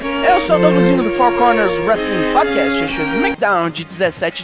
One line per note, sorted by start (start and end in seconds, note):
0.00 0.47 A#3
0.00 0.25 C#4
0.00 0.49 A#4
0.00 0.48 C#5
0.26 0.48 D#4
0.47 0.95 F3
0.47 1.92 F4
0.47 0.97 A4
0.47 0.98 C5
0.98 1.94 A#3
0.98 1.93 A#4
0.98 1.93 C#5
1.93 2.40 C4
1.93 2.41 D#4
1.93 2.89 G#4
1.93 2.41 D#5
2.40 2.88 C#4
2.40 3.34 C#4
2.40 2.90 F5
2.89 3.34 A#3
2.89 3.34 A#4
2.89 3.34 G5